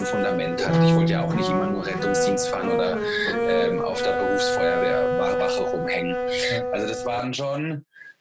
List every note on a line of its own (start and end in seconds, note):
0.00 0.65 B3
0.67 1.32 E3
1.33 1.98 F#3
1.98 2.62 B3
2.62 2.94 A#3
2.94 3.27 G#3
3.31 3.93 A#3
3.93 7.19 B3